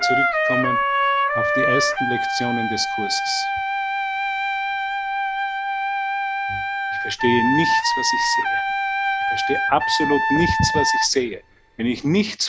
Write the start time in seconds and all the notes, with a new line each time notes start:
0.00 F5
0.33 D#5
0.63 C#5
1.28 D5
1.96 G5
7.18 A5
7.82 A#5
8.44 G5
9.79 A5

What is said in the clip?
zurückkommen auf die ersten Lektionen des Kurses. Ich verstehe nichts, was ich sehe. Ich verstehe absolut nichts, was ich sehe. Wenn ich nichts